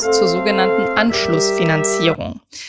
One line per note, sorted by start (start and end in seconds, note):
0.00 1.07 A3
0.00 1.10 C4
0.00 1.10 A4
0.00 1.08 F5
1.09 2.15 G3
1.09 2.15 G4
1.09 2.15 A#4
1.09 2.15 E5